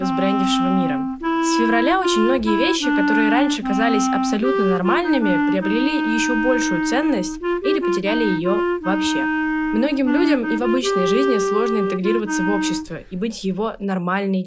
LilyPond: \new Staff \with { instrumentName = "clarinet" } { \time 4/4 \tempo 4 = 150 c'2. e'4~ | e'4 f'4 e'4 d'4~ | d'4 c'2 g'4 | f'8 dis'8 d'4 dis'2~ |
dis'2~ dis'8 f'8 g'8 f'8 | dis'4 f'4 dis'2~ | dis'4 d'4 dis'8 f'8 g'4~ | g'2 f'8 dis'4. | }